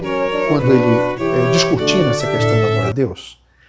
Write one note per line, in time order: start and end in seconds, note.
0.00 0.59 F#3
0.00 0.30 C#4
0.00 0.60 A#4
0.00 0.57 C#5
0.32 0.44 D4
0.44 0.59 E4
0.57 1.17 B2
0.57 1.17 D4
0.57 1.19 F#4
0.57 1.16 B4
1.17 1.76 E3
1.17 1.75 E4
1.17 1.75 G4
1.17 1.76 C#5
1.75 2.36 D3
1.75 2.05 A3
1.75 2.19 F#4
1.75 2.19 D5
2.06 2.65 D4
2.19 2.37 G4
2.19 2.92 E5
2.36 2.92 A2
2.36 2.81 A4
2.66 2.92 C#4
2.83 2.92 G4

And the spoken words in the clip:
quando ele é, discutindo essa questão do amor a Deus.